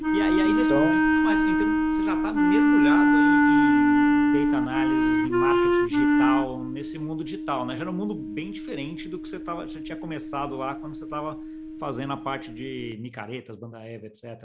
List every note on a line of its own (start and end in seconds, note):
0.00 2.32 D#4
2.32 4.67 D4
4.68 5.27 D#4
5.29 5.88 F4
5.89 6.45 D4
6.45 12.92 D#4